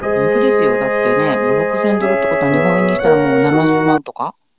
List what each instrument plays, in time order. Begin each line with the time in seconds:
0.00 tuba G#3, trombone G#4, horn C5, trumpet D#5
2.00 tuba C#4, horn C#5, trumpet E5
2.51 tuba B3
2.99 tuba A#3, trombone A#4, trumpet F#5
3.50 tuba D#4, trombone F#4, horn A#4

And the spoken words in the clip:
本当ですよ。だってね、5、6千ドルってことは日本円にしたらもう70万とか。